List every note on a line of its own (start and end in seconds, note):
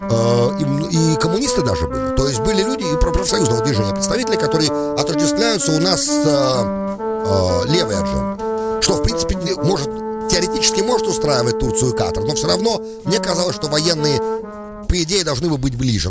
0.00 0.92 G3
0.93 1.39 A3
1.43 1.89 B3
1.89 2.32 C4
2.32 2.78 A3
2.79 3.26 B3
3.27 3.72 A3
3.72 4.19 G3
4.20 4.63 A3
4.63 5.10 D3
5.10 5.56 D4
5.58 6.04 C#4
6.06 6.52 D4
6.53 6.97 G3
6.97 7.43 A3
7.46 7.66 B3
7.66 7.90 A3
7.91 8.36 G3
8.36 8.83 A3
8.85 9.07 D3
9.07 9.30 E3
9.31 9.55 F#3
9.55 9.78 D3
9.78 13.04 A3
13.04 13.49 F#3
13.49 13.95 G#3
13.96 14.41 A3
14.41 14.87 G#3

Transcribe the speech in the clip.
и, и коммунисты даже были. То есть были люди и профсоюзного движения, представители, которые отождествляются у нас с э, э, левой аджендой. Что, в принципе, может, теоретически может устраивать Турцию и Катар, но все равно мне казалось, что военные, по идее, должны бы быть ближе.